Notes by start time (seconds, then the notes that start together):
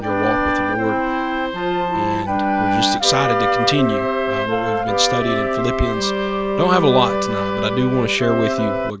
0.00 B3 D4 D5 G5
0.77 C4 E4 C5
1.53 F3 F4 A5
1.88 E4
2.25 G3 D4 B4 G5
2.99 B3 G4 D5 F5
3.72 C4 C5 E5
4.46 A3 A4 F5
4.85 B3 G4 D5
5.20 C4 E5
5.57 C5
5.94 G3 D5
6.71 B4
8.18 C4 C5 E5
8.56 B4